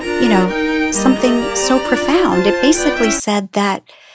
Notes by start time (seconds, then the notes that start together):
0.00 D4 F4 A#4 A#5
0.48 D#4 G5
0.92 G3 A#3 D#5 A#5
1.18 A3 G4
1.38 A#3 D5
1.61 C4
1.83 D4 F4
2.07 E4
2.29 F4 C5 A5
2.73 B3 D5 G5
2.96 C#4 E4 E5